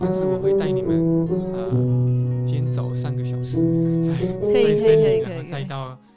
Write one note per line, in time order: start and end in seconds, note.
0.00 0.41 F#3
0.41 0.63 G3
0.63 0.84 F#3
0.85 1.28 E3
1.29 1.70 F#3
1.70 3.53 B2
3.53 4.17 E3
4.20 4.40 F#3
4.40 4.81 G#3
4.81 5.24 A3